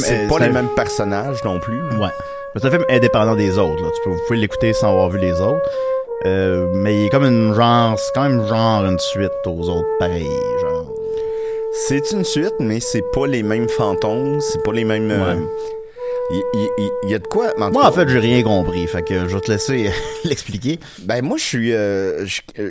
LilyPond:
\new Staff \with { instrumentName = "horn" } { \time 4/4 \tempo 4 = 94 gis'2 cis''2 | c''4 ais'2 c''4 | cis''4 c''8 ais'8 c''2 | cis''2. a'4 |
b'4 a'2. | b'4 a'2.~ | a'4 b'2 a'4~ | a'1 | }